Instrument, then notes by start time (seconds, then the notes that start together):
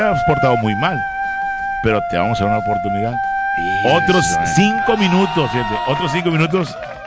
flute
0.00 F5
0.63 G5
1.87 F5
3.10 G5
4.96 A#5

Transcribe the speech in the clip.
has portado muy mal. pero te vamos a dar una oportunidad. Eso, Otros eh. cinco minutos, fíjate, otros cinco minutos,